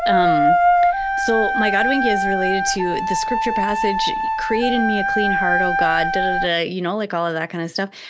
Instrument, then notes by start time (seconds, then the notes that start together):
flute
0.00 F5
0.91 G5
2.77 A5
4.61 G5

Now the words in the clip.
Um, so my God wink is related to the scripture passage, create in me a clean heart, oh God, da da da, you know, like all of that kind of stuff.